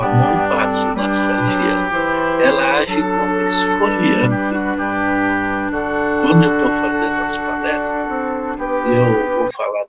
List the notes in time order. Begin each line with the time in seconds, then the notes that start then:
0.00 G2 B3 D4 G4
0.49 C4 A4
0.94 G3 D4 G4 B4
1.45 F#3
1.90 E3 E4 C5
2.86 F#3 D4 A4
3.81 G3 B4
4.30 G4
4.53 F#4
4.77 G2 G4
5.70 D3 F#4 A4
7.60 D4
8.08 C4
8.58 B3 G4 B4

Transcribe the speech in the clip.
a mão e passo massageando. Ela age como esfoliante. Quando eu estou fazendo as palestras, e eu vou falar